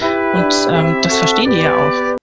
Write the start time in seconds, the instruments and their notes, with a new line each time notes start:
0.00 tuba E4, trombone E4, horn G4, trumpet B4
0.35 tuba D4
0.73 tuba C4, trumpet E5
1.08 trombone F#4, horn A4
1.44 tuba B3, trombone G4, horn B4, trumpet D5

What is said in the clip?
Und ähm, das verstehen die ja auch.